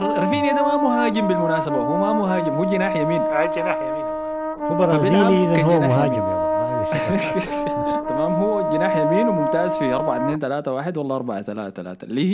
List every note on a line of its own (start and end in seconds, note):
0.00 1.13 D4
1.13 1.66 D#4
1.66 2.24 D4
2.26 4.57 D#4
4.57 5.72 D4
5.72 7.45 D#4
7.47 8.03 D4
8.03 10.34 D#4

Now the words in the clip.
رافينيا ده ما مهاجم بالمناسبة هو ما مهاجم هو جناح يمين. آه، جناح يمين هو. هو برازيلي إذا هو مهاجم. يا مان معلش تمام هو جناح يمين وممتاز في 4 2 3 1 ولا 4 3 3 اللي